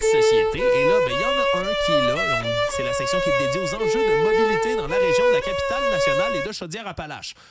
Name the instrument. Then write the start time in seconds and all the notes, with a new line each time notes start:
violin
0.01 A4
0.58 B4
1.09 C#5
1.63 D5
2.15 E5
2.43 D5
2.70 C#5
3.78 A4
4.88 B4
5.41 C#5